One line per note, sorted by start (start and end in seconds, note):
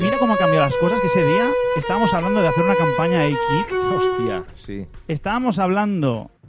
0.00 0.70 C#5
0.70 1.81 B4
1.81 2.19 A#4
2.21 3.30 B4
3.30 3.67 A#4
3.70 4.44 F#4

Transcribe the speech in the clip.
Mira cómo han cambiado las cosas, que ese día estábamos hablando de hacer una campaña A-Kit Hostia, sí. Estábamos hablando